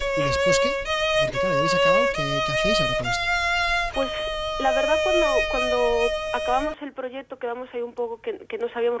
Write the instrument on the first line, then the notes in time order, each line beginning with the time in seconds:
violin
0.00 C#5
0.85 D#5
1.33 C#5
2.14 D#5
3.04 F5
3.93 D#5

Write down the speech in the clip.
¿Y después qué? Porque claro, ya habéis acabado, ¿qué, qué hacéis ahora con esto? Pues la verdad cuando cuando acabamos el proyecto quedamos ahí un poco que, que no sabíamos